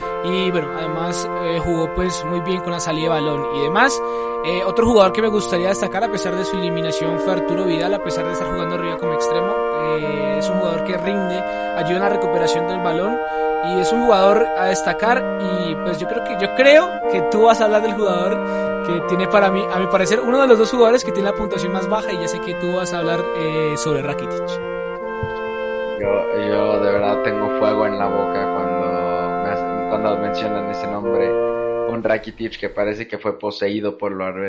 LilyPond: <<
  \new Staff \with { instrumentName = "flute" } { \time 4/4 \tempo 4 = 60 c''2. d''4~ | d''2 ais'2 | c''4 d''4 dis''4 f''4~ | f''4 g''2 dis''4 |
f''2 dis''4 d''4 | c''2. d''4 | c''2 d''4 e''4 | f''2. d''4 | }
  \new Staff \with { instrumentName = "clarinet" } { \time 4/4 a'2. ais'4~ | ais'2 g'2 | a'4 ais'2 c''4 | ais'1 |
c''4 ais'2.~ | ais'4 a'8 ais'8 c''4. ais'8 | a'8 ais'8 c''4 ais'8 a'8 g'4 | a'2. f'4 | }
  \new Staff \with { instrumentName = "trombone" } { \time 4/4 f'1~ | f'2 dis'2~ | dis'4 f'4 dis'2 | d'4 dis'2.~ |
dis'4 d'4 dis'4 f'4 | g'4 f'2.~ | f'2. c'4~ | c'2. ais4 | }
  \new Staff \with { instrumentName = "bassoon" } { \time 4/4 f2. ais4~ | ais4 ais,4 dis'4 d'4 | c'4 ais4 g4 gis4 | ais4 dis2 g4 |
gis4 ais4 g4 f4 | dis4 f8 g8 a8 f8 ais4 | f4 a4 ais4 c'4 | f2. ais,4 | }
>>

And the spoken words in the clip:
y bueno, además eh, jugó pues muy bien con la salida de balón y demás. Eh, otro jugador que me gustaría destacar a pesar de su eliminación fue Arturo Vidal, a pesar de estar jugando arriba como extremo. Eh, es un jugador que rinde, ayuda en la recuperación del balón y es un jugador a destacar y pues yo creo que yo creo que tú vas a hablar del jugador que tiene para mí, a mi parecer, uno de los dos jugadores que tiene la puntuación más baja y ya sé que tú vas a hablar sobre Rakitic. Yo, yo de verdad tengo fuego en la boca cuando, me cuando mencionan ese nombre, un Rakitic que parece que fue poseído por, lo,